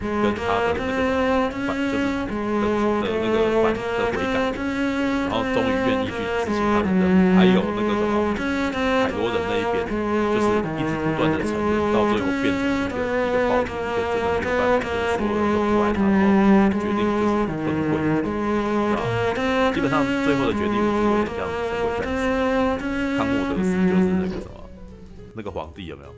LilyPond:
\new Staff \with { instrumentName = "cello" } { \time 4/4 \tempo 4 = 79 gis8 ais8 c'4 cis'4 gis4 | a4 ais8 c'8 cis'4 c'4 | ais8 gis8 fis4 gis4 cis'8 c'8 | ais4 gis4 dis4 gis4 |
cis'4 b4 ais4 b8 ais8 | gis4 g4 gis4 dis4 | gis4 ais8 c'8 cis'4 gis4 | ais4 c'4 cis'4 fis4 | }